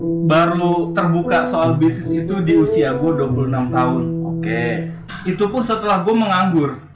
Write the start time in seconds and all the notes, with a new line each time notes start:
0.00 E3
1.23 B3
1.62 B2
2.05 E3
2.25 F#3
2.47 G#3
2.66 A3
2.87 B3
3.28 B2
3.68 E3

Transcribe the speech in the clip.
baru terbuka soal bisnis itu di usia gue 26 tahun. Oke. Itu pun setelah gue menganggur.